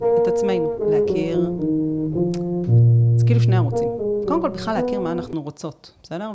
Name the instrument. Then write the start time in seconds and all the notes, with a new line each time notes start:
tuba
0.00 A#3
0.79 G#3
1.07 F#3
1.33 F3
1.57 D#3
2.14 F3
2.67 A#2
3.72 A#3
3.98 G#3
4.25 F#3
4.75 B3